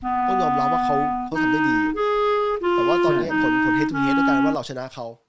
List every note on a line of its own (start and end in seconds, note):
0.02 1.32 B3
1.32 1.94 D#4
1.94 2.59 G#4
2.60 3.25 F4
3.26 3.90 D#4
3.90 4.55 C#4